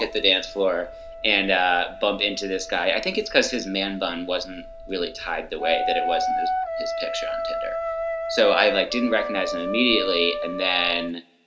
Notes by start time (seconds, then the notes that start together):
0.00 E5
5.57 F#5
6.65 E5
8.88 D5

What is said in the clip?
hit the dance floor, and uh, bump into this guy. I think it's because his man bun wasn't really tied the way that it was in his, his picture on Tinder. So I like didn't recognize him immediately, and then